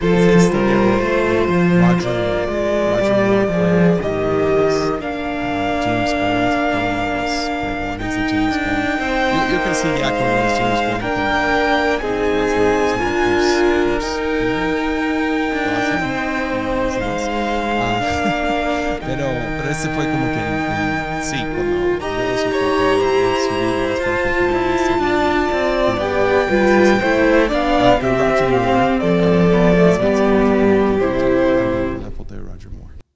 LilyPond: <<
  \new Staff \with { instrumentName = "violin" } { \time 4/4 \tempo 4 = 60 c''2 d''2 | dis''4 f''2. | g''2 f''4 g''4 | gis''2 g''2~ |
g''4 f''2 g''4~ | g''2 ais''2 | a''2 g''4. f''8 | e''8 f''8 d''2 c''4 | }
  \new Staff \with { instrumentName = "violin" } { \time 4/4 a'8 ais'8 c''4. ais'4.~ | ais'1~ | ais'4 c''2 ais'4 | gis'4 ais'2. |
c''2 ais'2~ | ais'2 dis''8 cis''8 c''4~ | c''4 d''4. b'8 c''8 d''8 | g'4 a'4 g'2 | }
  \new Staff \with { instrumentName = "viola" } { \time 4/4 f'2. g'8 gis'8 | g'4 d'2. | dis'2. d'4 | dis'4 f'4 dis'2~ |
dis'2 d'4 dis'4~ | dis'4. f'8 g'2 | f'2 g'8 f'8 e'8 d'8 | c'4. b16 a16 b4 e'4 | }
  \new Staff \with { instrumentName = "cello" } { \time 4/4 f8 g8 a8 f8 ais8 gis8 g8 f8 | dis4 ais2. | dis'8 d'8 c'8 ais8 gis4 ais4 | c'4 d'4 dis'4. d'8 |
c'4 gis4 ais4 dis4~ | dis2 dis'4 e'4 | f'8 e'8 d'8 c'8 b8 g8 a8 b8 | c'4 f4 g4 c4 | }
>>